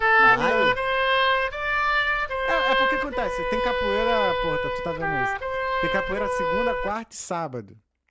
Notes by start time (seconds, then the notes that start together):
0.00 A4
0.40 B4
0.75 C5
1.51 D5
2.29 C5
3.11 B4
5.00 G4
5.41 C5
6.15 B4